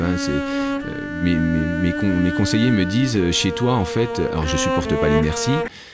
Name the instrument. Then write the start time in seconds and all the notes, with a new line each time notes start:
cello
0.00 C#4
0.80 D4
3.15 A#3
4.44 C4
4.83 A3
5.24 A#3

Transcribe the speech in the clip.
Hein, c'est mes, mes, mes, mes, conseillers me disent chez toi en fait, alors je supporte pas l'inertie,